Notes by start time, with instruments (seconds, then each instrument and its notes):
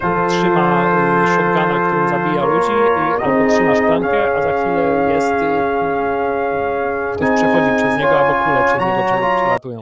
0.00 tuba F3, trombone F4, horn A4, trumpet C5
2.39 tuba A#3, horn A#4, trumpet C#5
3.18 trombone D#4, horn G#4, trumpet D#5
3.24 tuba C4
4.01 trombone C#4, tuba C#4, trumpet F5
7.19 tuba C4, trombone D#4, trumpet G#5
7.97 tuba C#4, trombone F4, horn C#5
8.78 tuba F#3, trombone F#4, trumpet A#5
9.21 trombone F4